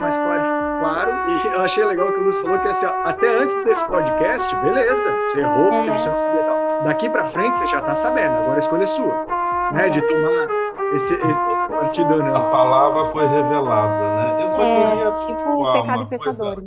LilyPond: \new Staff \with { instrumentName = "trombone" } { \time 4/4 \tempo 4 = 123 d'2 fis'2 | g'4 fis'4. g'4 fis'16 e'16 | dis'4 fis'4 gis'4 d'4 | dis'2. f'4 |
dis'2. f'4 | dis'8 ais'4 gis'8 g'4 f'4 | dis'8 d'8 dis'2 d'4 | dis'1 | }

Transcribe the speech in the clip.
mais claro, claro. E eu achei legal que o Lúcio falou que assim, ó, até antes desse podcast, beleza, você errou porque é. você não sabia tal. Daqui para frente você já está sabendo. Agora a escolha é sua, né? De tomar esse, esse, esse, partido não. A palavra foi revelada, né? Eu só é, queria tipo pecado e pecador, coisa...